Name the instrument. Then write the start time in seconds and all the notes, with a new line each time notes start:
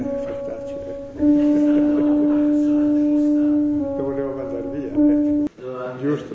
tuba
0.00 C#4
1.19 D4
3.77 C#4
4.94 D4